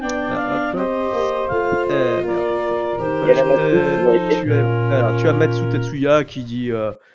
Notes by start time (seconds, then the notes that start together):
0.00 B3 D4 D5 G5
0.36 F5
0.73 C4 G4 C5 D#5
1.12 A#3
1.48 A3 F4 F5
1.88 D#5
2.22 A#3 A#4 D5
2.97 D#3 G4 C5
3.71 F3 F4 A4
4.08 D#4
4.44 A#2 C#4 F4 A#4